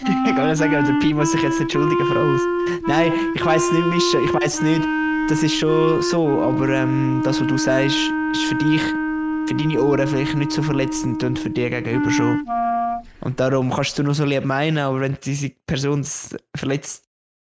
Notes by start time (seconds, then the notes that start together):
0.00 C4
0.54 D4
1.16 E4
1.70 F4
2.80 E4
3.38 F4
4.53 D#4
5.63 F4
6.20 D#4
11.88 D4
12.44 A#3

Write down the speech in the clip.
ich kann nur sagen, der Pi muss sich jetzt entschuldigen für alles. Nein, ich weiß nicht, Mischa, ich weiß nicht, das ist schon so, aber ähm, das, was du sagst, ist für dich, für deine Ohren vielleicht nicht so verletzend und für dich gegenüber schon. Und darum kannst du nur so lieb meinen, aber wenn diese Person es verletzt